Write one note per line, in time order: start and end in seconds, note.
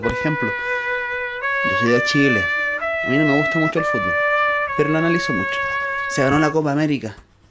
0.02 1.41 B4
1.41 1.85 C#5
1.85 2.79 D5
2.80 3.74 E5
3.75 4.67 D5
4.67 6.55 C#5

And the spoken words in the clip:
Por ejemplo, yo soy de Chile, a mí no me gusta mucho el fútbol, pero lo analizo mucho. Se ganó la Copa América.